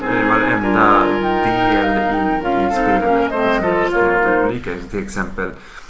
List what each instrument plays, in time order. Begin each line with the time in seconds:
0.00 bassoon C4, clarinet D#4, oboe G#4, flute G#5
0.60 bassoon D4, clarinet F4, oboe A#4
1.20 bassoon D#4, flute G5
1.52 clarinet D#4
1.82 flute F5
2.12 flute G5
2.41 bassoon C#4, clarinet F4, flute F5
2.69 bassoon C4, clarinet D#4, oboe A4
3.00 bassoon A#3, clarinet C#4, oboe A#4
3.28 bassoon A3, clarinet C4, oboe C5, flute D#5
3.60 bassoon F3, clarinet F4, oboe A4
3.90 bassoon A#3, oboe F4, flute C#5
4.21 clarinet D#4, flute C5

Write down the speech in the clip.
varenda del i, i spelet liksom representerar något olika. Liksom till exempel